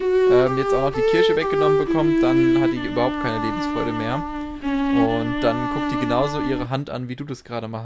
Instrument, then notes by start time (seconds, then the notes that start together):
viola
0.00 F#4
0.46 G4
0.93 A4
1.40 G4
1.86 E4
2.75 D4
4.62 C#4
5.08 D4